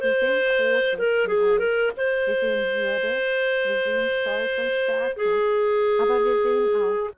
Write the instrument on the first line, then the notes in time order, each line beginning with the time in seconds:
clarinet
0.00 C5
0.98 A#4
1.27 G#4
1.58 A#4
1.96 C5
5.16 G#4